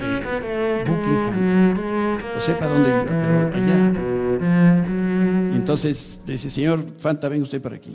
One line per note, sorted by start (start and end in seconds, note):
0.00 0.22 C#4
0.24 0.41 B3
0.41 0.85 A3
0.88 1.32 G#3
1.32 1.75 F#3
1.75 2.19 G#3
2.20 2.62 A#3
2.62 3.07 B3
3.08 3.52 E3
3.52 3.96 F#3
3.97 4.39 B2
4.39 4.83 F3
4.87 5.75 F#3